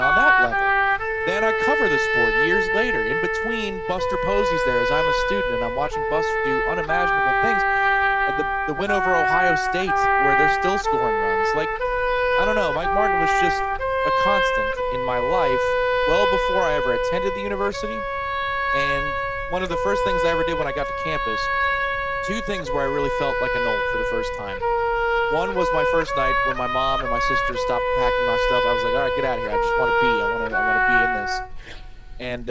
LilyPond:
\new Staff \with { instrumentName = "oboe" } { \time 4/4 \tempo 4 = 61 fis'8 g'8 a'2. | b'2 a'4 g'4~ | g'4 fis'4 g'4 a'4 | b'4 g'4 c''4 b'4~ |
b'2 cis''2 | b'4 cis''2 b'4~ | b'4 ais'4 b'8 cis''8 dis''8 cis''8 | b'2 ais'4 fis'4 | }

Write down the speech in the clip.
on that level then I cover the sport years later. In between, Buster Posey's there as I'm a student and I'm watching Buster do unimaginable things. The, the win over Ohio State, where they're still scoring runs. Like, I don't know. Mike Martin was just a constant in my life well before I ever attended the university. And one of the first things I ever did when I got to campus, two things where I really felt like a Nole for the first time. One was my first night when my mom and my sister stopped packing my stuff. I was like, all right, get out of here. I just want to be. I want to. I want to be in this. And